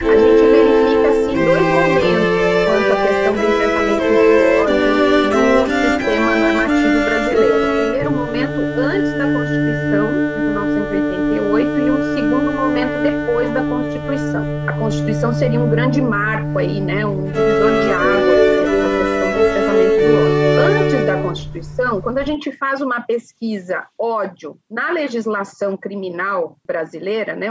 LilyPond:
<<
  \new Staff \with { instrumentName = "violin" } { \time 4/4 \tempo 4 = 90 a'2 c''4 d''4~ | d''4 e''4 c''4 d''4 | e''8 f''8 g''4 f''4 e''4 | fis''1~ |
fis''1~ | fis''1~ | fis''2 e''4 d''4 | e''2 d''2 | }
  \new Staff \with { instrumentName = "viola" } { \time 4/4 e'2 c''2 | b'8 c''8 b'4 a'4 g'4~ | g'4 a'2.~ | a'1~ |
a'1~ | a'1~ | a'2~ a'8 g'8 fis'4 | b'4 a'2. | }
  \new Staff \with { instrumentName = "cello" } { \time 4/4 c'2 g'4 a'4 | g'4 e'2 d'4 | c'8 d'8 e'4 d'4 cis'4 | d'1~ |
d'1~ | d'1~ | d'2 cis'4 d'4~ | d'4 cis'4 fis'2 | }
  \new Staff \with { instrumentName = "tuba" } { \time 4/4 a2 e4 f4 | g4 gis4 a4 b4 | c'4 cis'4 d'4 a4 | d1~ |
d1~ | d1~ | d2 a4 b8 a8 | g4 a4 d2 | }
>>